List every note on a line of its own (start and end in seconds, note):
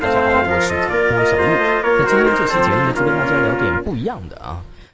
0.00 0.44 A3
0.00 0.45 C4
0.00 0.46 C5
0.00 0.68 F5
0.44 0.90 F3
0.44 2.03 F4
0.44 0.69 A#4
0.68 0.90 A4
0.68 0.89 D#5
0.89 1.58 A#3
0.89 1.36 A#4
0.89 1.12 D5
1.16 1.83 D#5
1.38 1.82 C5
1.58 1.80 A3
1.82 2.06 A#3
1.82 2.48 A#4
1.82 2.05 C#5
2.03 2.51 D#3
2.03 2.25 F#4
2.03 2.17 C5
2.17 2.25 C#5
2.25 2.50 D#4
2.25 2.93 C5
2.48 2.95 F3
2.48 2.73 C4
2.48 2.94 A4
2.74 2.85 F4
2.85 2.94 D#4
2.94 3.86 A#2
2.94 3.85 C#4
2.94 3.86 F4
2.94 3.85 A#4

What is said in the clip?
大家好，我是主播小璐。那今天这期节目呢，就跟大家聊点不一样的啊。